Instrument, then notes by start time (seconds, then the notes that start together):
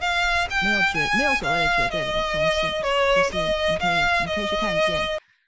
violin
0.00 F5
0.50 G5
0.94 G#5
1.43 F5
1.90 D#5
2.83 C#5
3.32 D#5
3.79 F5
4.26 D#5